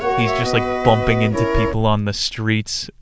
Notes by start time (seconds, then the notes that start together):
0.00 A#3 F#4 C#5 F#5
0.26 E5
0.43 B3 B4 D#5
1.30 C#4 E4 A#4 C#5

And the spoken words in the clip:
He's just like bumping into people on the streets.